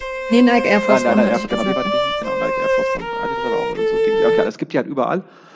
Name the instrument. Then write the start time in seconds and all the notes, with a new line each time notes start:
violin
0.00 C5
1.49 D5
2.23 C5
3.00 A#4
3.76 A4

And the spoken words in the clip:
Nee, Nike Air Force Nein, nein, Air, genau, gesagt, wie, genau, Nike Air Force von Adidas, aber auch irgend so ein Ding. Okay, das gibt die halt überall.